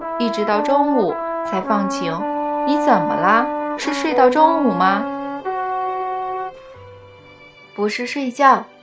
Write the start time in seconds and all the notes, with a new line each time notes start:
0.00 E4
0.52 D4
1.08 E4
1.63 C#4
2.17 D4
3.83 C#4
4.08 B3
4.35 C#4
5.44 F#4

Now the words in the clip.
一直到中午才放晴。你怎么了？是睡到中午吗？”“不是睡觉。”